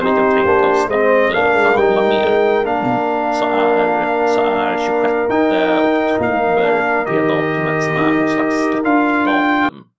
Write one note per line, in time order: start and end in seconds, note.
0.00 0.44 C4
0.00 0.45 D#4
0.00 0.88 G4
0.00 0.89 C5
0.45 0.87 A#3
0.45 0.90 D4
0.87 1.31 G#3
0.87 1.33 C4
0.87 1.32 C5
0.87 1.34 D#5
1.33 1.54 A#3
1.33 1.77 D4
1.33 9.69 A#4
1.33 1.77 F5
1.54 1.76 G#3
1.76 2.21 G3
1.76 2.64 D#4
1.76 2.65 G5
2.22 2.63 G#3
2.63 5.28 A#3
2.63 5.29 D4
2.63 5.30 F5
5.29 6.17 D#4
5.29 6.62 D#4
5.29 6.18 G5
6.19 7.07 A#3
6.19 7.05 F5
6.62 7.06 D4
7.05 7.95 D#3
7.05 8.83 G4
7.05 8.82 D#5
7.96 8.84 D#4
8.83 9.69 D4
8.83 9.69 F4
8.83 9.26 F5
9.26 9.69 G5